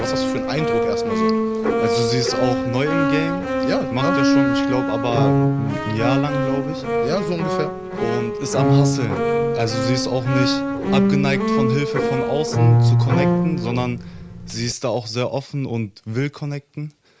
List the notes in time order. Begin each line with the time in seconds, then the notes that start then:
0.00 C4
0.57 A#3
1.08 A3
1.69 A#3
2.28 C4
2.85 C#4
3.43 C4
3.98 C#4
5.14 C#3
5.69 D#4
5.98 C#4
6.26 C4
6.84 A#3
7.12 G#3
7.39 F#3
7.97 G#3
8.55 C#3
9.15 A#3
9.68 C4
10.25 C#4
10.84 G3
11.38 A3
11.98 A#3
12.53 A#2
13.11 F3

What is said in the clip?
Was hast du für einen Eindruck erstmal so? Also sie ist auch neu im Game. Ja, Macht ja. ja schon, ich glaube, aber ein Jahr lang, glaube ich. Ja, so ungefähr. Und ist am Hasseln. Also sie ist auch nicht abgeneigt von Hilfe von außen zu connecten, sondern sie ist da auch sehr offen und will connecten.